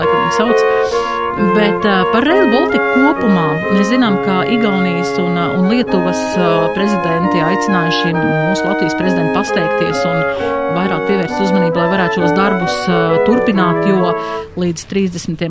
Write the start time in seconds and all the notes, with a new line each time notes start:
0.00 A#3 F4 A#4 C#5
0.42 A3 F#4 C5 D#5
0.88 A#3 F4 A#4 C#5
1.36 F3 A4 C5
1.79 A#3 A#4 C#5
2.27 C4 D#4 G#4 D#5
2.69 C#4 F5
3.15 F#3 A#4 D#5
3.60 G#3 C4 G#4
4.03 C#3 C#4 F5
5.40 C#4
5.62 F#5
5.86 C4 D#4 G#5
6.32 G#3 C5
6.75 C#4 F4 C#5
7.00 B4
7.21 D4 A#4 A#5
7.67 G#5
8.11 D#4 G5
8.56 F#5
9.01 C4 G#4 G#5
9.45 G#3 G#4 C5
9.89 C#4 C#5 F5
10.37 A#3 C#4 F#5
10.81 F#3 A#4
11.26 B3 D4 B4
11.71 C#4 E4 A5
11.95 A4
12.17 D4 F#5
12.41 C#4 E4
12.61 B3 F#4 D5
12.87 A3 C#5
13.07 G#3 B3 B4 E5
13.30 F#3 A4 D5
13.52 E3 E4 G#4 C#5
13.74 D5
13.96 A3 A4 C#5